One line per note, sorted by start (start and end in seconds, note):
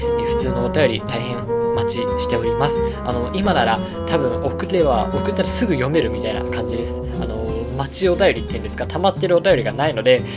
0.00 0.44 A#3
0.44 0.93 F#3
0.97 1.46 G#3
1.46 1.93 A#3
1.93 2.42 B3
2.42 2.91 A#3
2.91 3.40 G#3
3.43 3.90 F#3
3.90 4.88 E3
4.91 5.88 F#3
5.88 7.85 B2